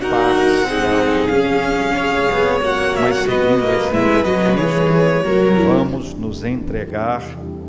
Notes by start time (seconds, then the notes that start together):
0.00 D#4 F#4 A#4 F#5
0.62 C4 D#4 G#4
1.27 C#4 F5
1.95 G#4 C#5
2.31 B3
2.60 A#3 F#4 F#5
2.96 E5
3.10 F#5
3.26 B3 B4 D#5
3.59 A#3
3.91 G#3 E4 E5
4.23 F#3 F#4 D#5
4.56 E3 G#4 C#5
5.22 F#3 F#4 A#4
5.56 E4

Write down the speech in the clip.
parcialmente, mas seguindo o exemplo de Cristo, vamos nos entregar